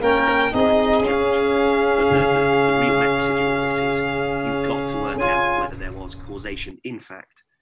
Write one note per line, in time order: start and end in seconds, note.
0.00 0.52 A#3
0.00 0.51 C#4
0.00 0.52 A#4
0.00 0.54 G5
0.51 1.01 C4
0.51 1.03 D#4
0.51 5.70 G#4
0.51 1.05 D#5
1.01 2.04 C#4
1.01 5.19 C#4
1.01 5.17 F5
2.10 5.15 C#3
5.15 5.66 C#4
5.15 5.71 F4
5.15 5.69 G#5